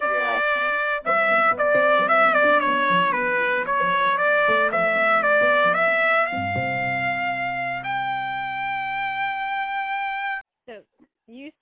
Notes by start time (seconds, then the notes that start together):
0.00 D5
1.05 E5
1.57 D5
2.08 E5
2.34 D5
2.60 C#5
3.12 B4
3.66 C#5
4.17 D5
4.71 E5
5.22 D5
5.74 E5
6.26 F5
7.83 G5